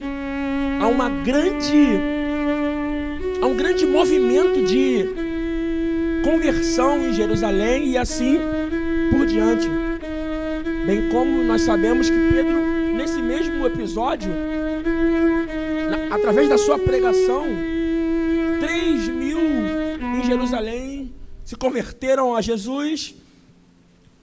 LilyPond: \new Staff \with { instrumentName = "viola" } { \time 4/4 \tempo 4 = 93 cis'2 d'2~ | d'4 fis'2. | e'1~ | e'8 dis'4 e'2 dis'8~ |
dis'8 e'2.~ e'8~ | e'2 dis'4 e'4 | dis'4 gis'4 fis'4 e'4~ | e'2 dis'4 b4 | }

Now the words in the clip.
a uma grande a um grande movimento de conversão em Jerusalém e assim por diante. Bem como nós sabemos que Pedro, nesse mesmo episódio, na, através da sua pregação, 3 mil em Jerusalém se converteram a Jesus,